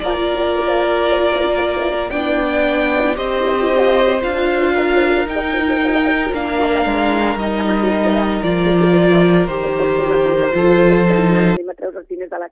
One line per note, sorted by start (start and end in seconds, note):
0.00 2.11 A#3
0.00 2.11 F4
0.00 2.11 A#4
0.00 2.10 D5
2.10 3.17 B3
2.10 3.15 D4
2.10 3.16 D5
2.10 3.15 G5
3.15 4.22 C4
3.15 4.20 G4
3.15 4.73 C5
3.15 4.21 D#5
4.21 5.27 D4
4.21 5.26 F4
4.21 5.27 F5
4.73 10.52 A#4
5.26 6.32 D#4
5.26 6.33 G5
6.33 6.85 A#3
6.33 7.38 D4
6.33 7.38 F5
6.85 7.35 G#3
7.35 8.40 G3
7.35 8.43 D#4
7.35 8.43 D#5
8.43 9.47 F3
8.43 9.48 F4
8.43 9.46 D5
9.46 10.52 D#3
9.46 10.51 G4
9.46 11.57 C5
10.51 11.57 F3
10.51 11.04 F4
10.51 11.57 A4
11.09 11.57 D#4